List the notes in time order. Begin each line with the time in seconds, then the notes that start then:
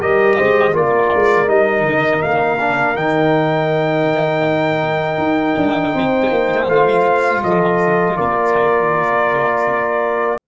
0.00 G3 G4 A#4 D#5
0.37 G#3 C5
0.72 A#3 F4 A#4 D5
1.14 G#3
1.46 G3 D#4 D#5
1.84 D#3
2.22 A#3 F5
2.59 D4
2.95 D#3 D#4 G5
5.17 D#4
5.56 D4
5.94 C4 C5
6.30 A#3
6.67 A3 F4 F5
7.43 F3 A4 D#5
8.15 A#3 A#4 D5